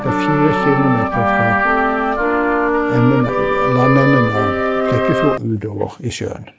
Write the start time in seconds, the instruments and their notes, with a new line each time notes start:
0.00 bassoon F#3, clarinet D4, flute D5
0.06 oboe A4
0.58 clarinet C4
1.10 bassoon G3, clarinet A#3, oboe G4
1.63 bassoon A3, clarinet C4
2.15 bassoon A#3, clarinet D4, oboe F4
2.73 oboe A#4
3.23 bassoon B3, clarinet G4, oboe D5
3.77 clarinet G#4
4.31 bassoon C4, clarinet G4, flute D#5
4.84 oboe C5